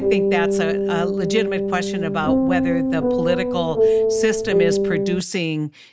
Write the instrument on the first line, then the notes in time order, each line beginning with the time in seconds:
tuba
0.00 G3
2.25 C4
3.00 B3
3.74 A3
4.49 G3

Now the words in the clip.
think that's a, a legitimate question about whether the political system is producing